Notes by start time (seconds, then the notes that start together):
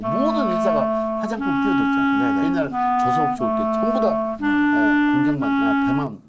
0.02 A3
1.37 C#4
2.70 B3
3.37 A3
4.39 D4
5.37 C#4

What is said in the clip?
모든 회사가 화장품 뛰어들었잖아요. 네네. 음. 옛날 조선업체 올때 전부 다 에, 공장만, 아, 배만